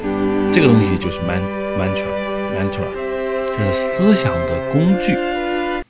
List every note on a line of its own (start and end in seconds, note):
0.00 0.99 G2
0.00 0.98 B3
0.00 0.97 D4
0.00 1.00 G4
0.99 2.92 G3
0.99 4.87 G4
0.99 2.94 B4
0.99 2.94 D5
2.94 3.90 C4
2.94 5.34 C5
2.94 4.87 E5
3.92 4.89 C3
4.87 5.82 D4
4.87 5.82 F4
4.87 5.82 F5
5.34 5.82 B4